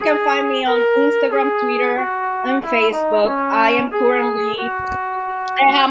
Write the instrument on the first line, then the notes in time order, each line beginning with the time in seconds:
trombone
0.00 G#4
0.66 A#4
1.31 G#4
1.97 F#4
2.62 E4
2.92 D#4
3.26 C#4
3.91 G#4
4.57 F#4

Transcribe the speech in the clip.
can find me on Instagram, Twitter, and Facebook. I am currently, I have